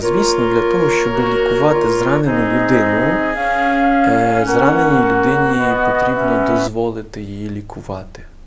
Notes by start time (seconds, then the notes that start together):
0.00 A#3 F4 A#4 C#5
1.10 F#4
1.71 F4
2.22 C4 D#4 G#4 D#5
3.34 C#4 F5
4.44 A#3 F#4 F#5
5.57 B3 D#5
6.14 C#4 E5